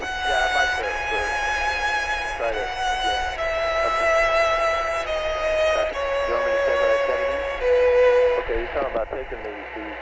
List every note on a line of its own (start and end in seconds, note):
0.00 0.83 F#5
0.83 2.52 G#5
2.53 3.37 F#5
3.37 5.06 E5
5.06 5.90 D#5
5.93 7.60 C#5
7.60 8.45 B4